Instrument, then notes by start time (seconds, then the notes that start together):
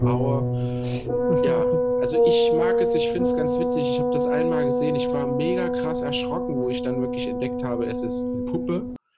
tuba
0.00 B2
1.08 B3
2.12 A#3
3.17 B3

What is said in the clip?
Aber ja, also ich mag es, ich finde es ganz witzig. Ich habe das einmal gesehen, ich war mega krass erschrocken, wo ich dann wirklich entdeckt habe, es ist eine Puppe.